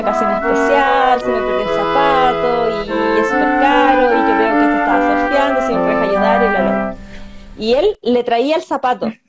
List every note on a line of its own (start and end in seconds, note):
0.00 0.42 G#3
0.00 0.40 B3
0.00 0.40 E4
0.00 0.82 E5
0.40 0.82 A#3
0.40 0.81 C#4
0.40 1.21 F#4
0.82 1.20 B3
0.82 1.21 B3
0.82 1.63 D#5
1.20 1.61 B2
1.20 1.62 F#4
1.20 2.84 B4
1.63 2.86 E3
1.63 2.86 G#4
1.63 2.85 E5
2.86 3.27 A3
2.86 3.28 E4
2.86 3.68 A4
2.86 3.29 C5
3.28 3.66 C4
3.28 4.09 D4
3.28 3.68 F#5
3.66 4.07 B3
3.66 4.09 B4
3.66 4.47 G5
4.07 4.48 C#4
4.07 4.49 E4
4.07 4.89 A4
4.47 4.88 D4
4.47 5.32 D4
4.47 5.28 F5
4.89 5.29 B3
4.89 5.70 G4
5.29 5.70 C4
5.29 6.11 C4
5.29 5.71 E5
5.71 6.12 F3
5.71 6.13 A4
5.71 6.52 D5
6.11 6.54 G3
6.11 6.52 B3
6.11 6.95 G4
6.52 6.95 C3
6.52 6.93 G3
6.52 6.95 E5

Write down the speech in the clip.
ocasión especial, se me perdió el zapato y es súper caro y yo veo que esto estaba surfeando, si me puedes ayudar y bla, bla, bla. Y él le traía el zapato,